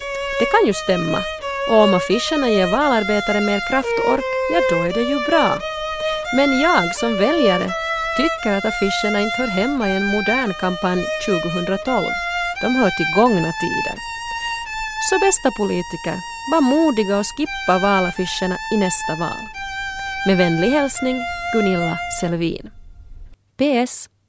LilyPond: \new Staff \with { instrumentName = "violin" } { \time 4/4 \tempo 4 = 86 cis''4 dis''4 cis''4 dis''4 | f''4. ais'8 c''4 d''4 | dis''4 f''4 d''4 e''4 | f''2 g''4 dis''4~ |
dis''4 f''4 g''4 a''4 | ais''4 a''4 ais''2~ | ais''4 g''4 a''2 | g''2 f''2 | }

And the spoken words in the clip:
Det kan ju stämma. Och om affischerna ger valarbetare mer kraft och ork, ja då är det ju bra. Men jag som väljare tycker att affischerna inte hör hemma i en modern kampanj 2012. De hör till gångna tider. Så bästa politiker, var modiga och skippa valaffischerna i nästa val. Med vänlig hälsning Gunilla Selvin. PS.